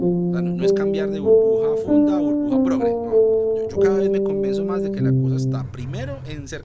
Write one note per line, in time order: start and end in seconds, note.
0.00 0.60 F3
0.60 1.23 G3
1.23 1.86 A3
1.87 2.49 D4
2.49 2.79 C4
2.79 3.09 A#3
3.09 3.71 A3
3.75 4.98 G3
4.98 5.61 C3